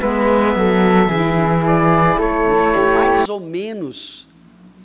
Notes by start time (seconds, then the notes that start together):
0.00 G#3 B3 B4 E5
0.55 F#3 A4
1.07 E3 E4 G#4
1.66 D5
2.17 A3 A4 C#5
2.73 G4